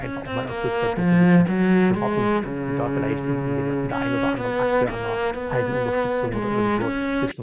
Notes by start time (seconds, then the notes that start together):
0.01 C#4
0.25 C4
0.48 A#3
0.96 F3
1.48 F#3
1.94 G#3
2.44 C#3
3.91 C#4
4.37 B3
4.89 A#3
5.34 B3
6.33 G#3
6.81 C#4